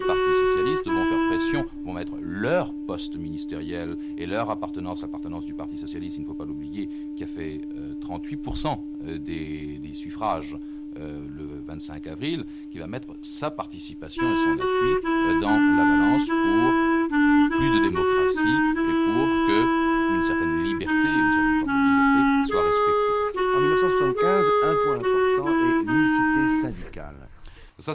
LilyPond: \new Staff \with { instrumentName = "clarinet" } { \time 4/4 \tempo 4 = 72 fis'4 e'4 d'2~ | d'1~ | d'1~ | d'1~ |
d'4 e'8 fis'8 e'8 d'4 e'8~ | e'8 d'8 e'8 fis'8 dis'8 e'4.~ | e'4 dis'4 cis'4 gis'4 | fis'4 gis'4 fis'8 e'8 dis'4 | }